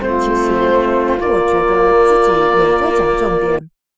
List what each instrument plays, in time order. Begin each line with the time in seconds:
0.00 cello A3, trombone C4, saxophone F4, oboe C5
1.19 cello A#3, trombone A#3, oboe D5